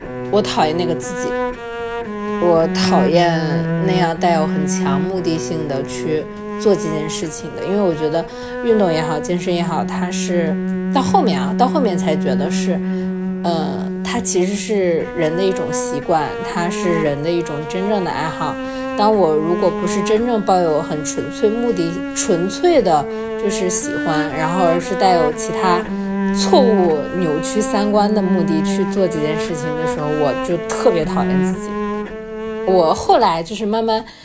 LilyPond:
\new Staff \with { instrumentName = "cello" } { \time 4/4 \tempo 4 = 58 b,4 b8 ais8 gis8 fis8 e4 | fis4 b,4 gis4 ais4 | b4 fis2.~ | fis2~ fis8 b4 ais8 |
gis8 ais4 c'4 gis4 cis'8~ | cis'2 a4 d'8 c'8 | b8 a8 g4 c'4 g4 | a8 b8 c'8 a8 fis8 gis8 a4 | }